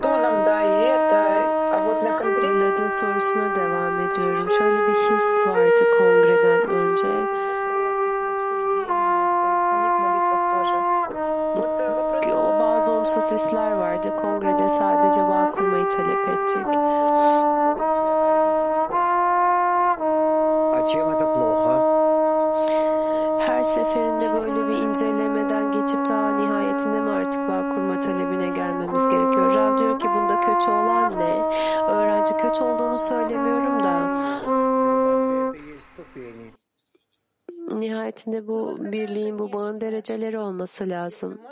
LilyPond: \new Staff \with { instrumentName = "trombone" } { \time 4/4 \tempo 4 = 54 dis'2 g'2 | gis'4 ais'4 g'2 | f'2 dis'2~ | dis'4 d'4 g'4 d'4 |
dis'4 f'4 dis'2~ | dis'2 cis'2~ | cis'2 c'4 f'4 | dis'2 cis'4 c'4 | }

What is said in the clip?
то нам, да, и это, а вот на Конгрессе... Vlad'ın sorusuna devam ediyorum. Şöyle bir his vardı kongreden önce. в обсуждениях, да и в самих молитвах тоже. Bazı olumsuz hisler vardı. Kongrede sadece bağ kurmayı talep ettik. Her seferinde böyle bir incelemeden geçip daha nihayetinde mi artık bağ kurma talebine gelmemiz gerekiyor? Rav diyor ki bunda kötü olan ne? Öğrenci kötü olduğunu söylemiyorum da nihayetinde bu birliğin, bu bağın dereceleri olması lazım.